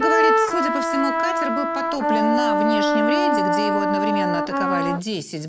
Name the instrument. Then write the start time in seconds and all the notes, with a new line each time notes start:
trombone
0.00 A4
0.49 E4
2.00 D4
4.49 C#4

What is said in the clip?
говорит, судя по всему, катер был потоплен на внешнем рейде, где его одновременно атаковали 10